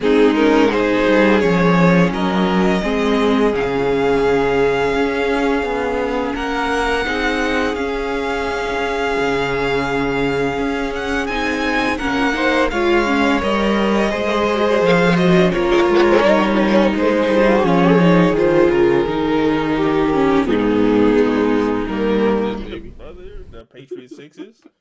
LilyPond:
<<
  \new Staff \with { instrumentName = "violin" } { \time 4/4 \tempo 4 = 85 gis'8 ais'8 c''4 cis''4 dis''4~ | dis''4 f''2.~ | f''4 fis''2 f''4~ | f''2.~ f''8 fis''8 |
gis''4 fis''4 f''4 dis''4~ | dis''4 f''8 dis''8 cis''2 | c''4 cis''4 c''8 ais'4.~ | ais'4 gis'2 ais'4 | }
  \new Staff \with { instrumentName = "violin" } { \time 4/4 dis'4 gis'2 ais'4 | gis'1~ | gis'4 ais'4 gis'2~ | gis'1~ |
gis'4 ais'8 c''8 cis''2 | c''2 ais'2 | gis'1 | g'4 dis'2. | }
  \new Staff \with { instrumentName = "viola" } { \time 4/4 c'8 cis'8 dis'4 cis'2 | c'4 cis'2.~ | cis'2 dis'4 cis'4~ | cis'1 |
dis'4 cis'8 dis'8 f'8 cis'8 ais'4 | gis'4. fis'8 f'4 dis'4~ | dis'4 cis'8 dis'8 f'4 dis'4~ | dis'8 cis'8 b2 ais4 | }
  \new Staff \with { instrumentName = "cello" } { \time 4/4 gis4. g8 f4 fis4 | gis4 cis2 cis'4 | b4 ais4 c'4 cis'4~ | cis'4 cis2 cis'4 |
c'4 ais4 gis4 g4 | gis4 f4 ais8 gis8 g4 | gis8 g8 f4 dis8 cis8 dis4~ | dis4 gis,4 gis4 g4 | }
>>